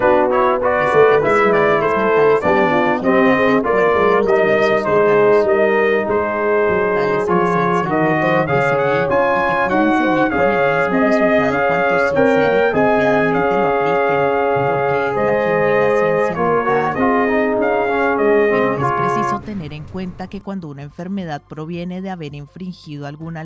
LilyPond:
<<
  \new Staff \with { instrumentName = "trumpet" } { \time 4/4 \tempo 4 = 99 b'8 cis''8 d''4 e''8 d''8 c''4 | d''4 dis''4 d''4 dis''4 | c''4 dis''4 c''2 | cis''4 dis''4 f''8 fis''8 gis''4 |
fis''4 f''4 dis''4 f''4 | g''4 gis''4 f''2~ | f''4 dis''2 cis''4 | dis''4 f''4 dis''4 cis''4 | }
  \new Staff \with { instrumentName = "horn" } { \time 4/4 fis'4 b'2 a'4 | g'8 f'8 g'8 gis'8 ais'2 | gis'4 ais'4 gis'2~ | gis'4 ais'8 c''8 cis''2~ |
cis''8 c''8 cis''4 dis''4 cis''4~ | cis''4 dis''4 cis''2~ | cis''4 c''2 ais'4 | gis'1 | }
  \new Staff \with { instrumentName = "trombone" } { \time 4/4 d'8 e'8 fis'4 e'2 | d'4 c'4 f'4 dis'4~ | dis'1 | f'4 fis'4 gis'4 f'4 |
fis'4 gis'2. | ais'4 gis'2.~ | gis'2. f'8 fis'8 | f'8 dis'4 cis'4 c'8 f'4 | }
  \new Staff \with { instrumentName = "tuba" } { \time 4/4 b4. a8 gis4 a4 | b4 c'4 ais8 gis8 g4 | gis4 g4 gis4 fis4 | f4 dis4 cis4 cis'4 |
dis'4 cis'4 c'4 cis'4 | c'8 ais8 c'4 cis'2 | cis4 gis2 ais4 | c'4 cis'4 gis4 cis4 | }
>>